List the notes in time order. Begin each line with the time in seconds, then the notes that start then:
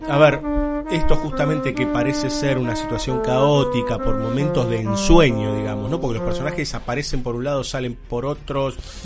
0.00 D#4
0.41 D4
0.84 D#4
1.30 C4
1.73 D4
2.61 D#4
3.07 A3
3.51 B3
3.97 C4
4.37 F3
4.84 G3
5.25 C3
6.16 F3